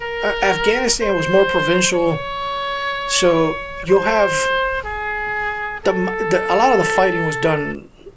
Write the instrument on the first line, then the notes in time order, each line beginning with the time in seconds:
oboe
0.00 A#4
1.00 C5
1.93 C#5
3.87 C5
4.83 G#4
5.83 A4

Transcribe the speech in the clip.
uh, Afghanistan was more provincial, so you'll have the, the a lot of the fighting was done